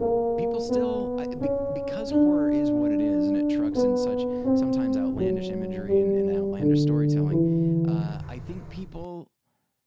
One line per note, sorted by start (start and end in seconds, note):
0.00 0.69 A#3
0.69 1.40 B3
1.40 2.11 C#4
2.11 3.71 D4
3.75 4.44 B3
4.44 5.16 C4
5.18 5.87 F#3
5.87 6.59 G3
6.59 7.30 D3
7.31 8.02 E3